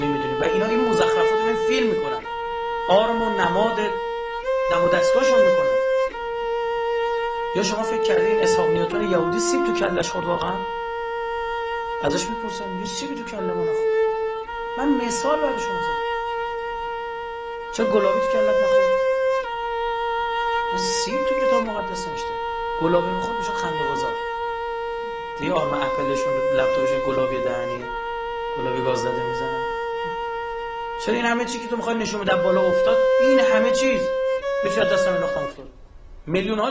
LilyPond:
\new Staff \with { instrumentName = "violin" } { \time 4/4 \tempo 4 = 54 a'2 ais'2 | c''4. ais'4. a'4 | f'4 ais'2. | a'4 ais'2. |
c''4. ais'4. c''8 ais'8~ | ais'2. c''4~ | c''4 ais'2.~ | ais'4 c''2 cis''4 | }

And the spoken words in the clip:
نمی‌دونیم. و اینا این مزخرفات من فیلم می‌کنن. آرم و نماد دم و دستگاهشون می‌کنن. یا شما فکر کردین اسحاق نیوتن یهودی سیب تو کلش خورد واقعا؟ ازش می‌پرسم یه سیبی تو کله ما نخورد. من مثال برای شما زدم. چه گلابی تو کلت نخورد؟ من سیب تو کتاب مقدس نمیشته گلابی می‌خورد می‌شد خنده بازار دیگه آرم اپلشون لپتاپشون گلابی دهنیه. گلابی گاز زده می‌زنن. چرا این همه چی که تو می‌خوای نشون بده بالا افتاد. این همه چیز. هیچ از دستم انداختم افتاد؟ میلیون ها